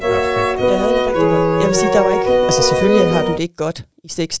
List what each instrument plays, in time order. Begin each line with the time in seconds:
0.00 tuba A#3, saxophone F#4, flute C#5, violin E5
0.56 tuba B3, flute B4, violin D#5
1.14 tuba E3, saxophone G#4, violin C#5
1.69 tuba F#3, saxophone F#4, flute A#4
2.23 tuba B3, flute B4, violin D#5
2.55 tuba A#3
2.80 tuba G#3, saxophone B3
3.08 tuba F#3, flute A#4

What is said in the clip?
Ja, fedt. Man. Jeg havde det rigtig godt. Jeg vil sige, der var ikke, altså selvfølgelig har du det ikke godt i seks